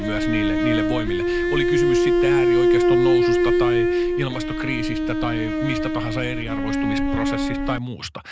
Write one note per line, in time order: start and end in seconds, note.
0.00 1.06 D#4
1.06 4.28 F4
4.31 6.45 D#4
6.46 7.78 C#4